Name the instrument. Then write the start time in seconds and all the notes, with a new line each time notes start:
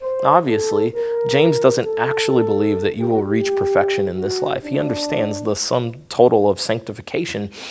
horn
0.00 C5
0.47 A4
0.93 A#4
1.82 A4
2.99 G4
3.13 F#4
3.23 G4
4.14 F#4
4.62 D4